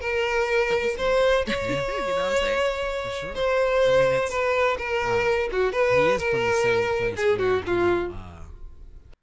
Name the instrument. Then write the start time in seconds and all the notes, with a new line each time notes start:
violin
0.00 A#4
0.97 C5
1.46 C#5
3.35 C5
4.29 B4
4.78 A#4
5.52 F#4
5.72 B4
6.18 A#4
7.16 G#4
7.38 F#4
7.66 F4